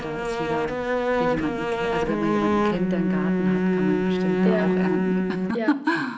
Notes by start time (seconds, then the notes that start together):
0.00 A#3
0.68 B3
1.39 A#3
2.06 G#3
2.74 F#3